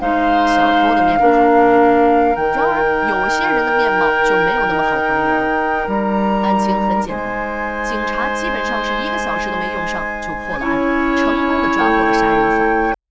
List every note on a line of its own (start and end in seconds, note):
0.00 1.18 G#3
0.00 1.18 D#4
0.00 1.18 C5
0.00 2.35 F5
1.18 2.36 A#3
1.18 2.34 D4
1.18 7.07 A#4
2.34 4.70 D#3
2.34 10.58 D#4
2.34 5.88 G5
4.70 5.87 D#4
5.87 7.05 G3
5.87 7.07 A#5
7.07 10.58 G#3
7.07 10.59 C5
7.07 11.78 G#5
10.58 11.75 C#4
10.58 12.94 E4
10.58 12.94 C#5
11.78 12.94 A3
11.78 12.94 G5